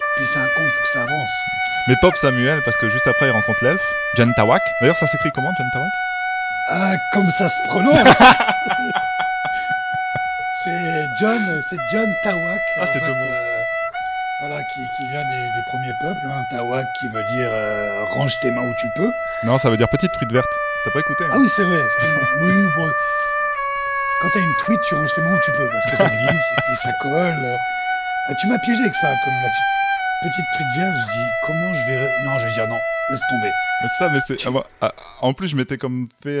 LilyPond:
\new Staff \with { instrumentName = "trumpet" } { \time 4/4 \tempo 4 = 56 d''4 fis''4 d''2 | e''4 fis''2.~ | fis''2. e''4~ | e''4 fis''2. |
e''2. d''4~ | d''2 cis''4 d''4 | e''4 fis''2 g''4 | fis''4 e''2 fis''4 | }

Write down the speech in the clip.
Puis c'est un conte, faut que ça avance. Mais Pop Samuel, parce que juste après il rencontre l'elfe, Jen Tawak. D'ailleurs, ça s'écrit comment, Jen Tawak? Ah, comme ça se prononce! c'est John, c'est John Tawak. Ah, c'est deux mots. euh, voilà, qui, qui vient des, des premiers peuples, hein, Tawak qui veut dire euh, range tes mains où tu peux. Non, ça veut dire petite truite verte. T'as pas écouté hein Ah oui, c'est vrai. excuse-moi. oui, bon, quand t'as une tweet, tu ranges tes mains où tu peux parce que ça glisse et puis ça colle. euh. Tu m'as piégé avec ça, comme la petite, petite tweet vierge. Je dis comment je vais, non, je vais dire non, laisse tomber. Mais ça, mais c'est. Tu- ah, ah, en plus, je m'étais comme fait.